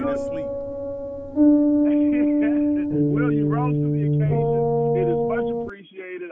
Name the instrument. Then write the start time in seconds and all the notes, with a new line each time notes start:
tuba
0.00 C#4
1.35 D4
2.90 D3
4.30 A#3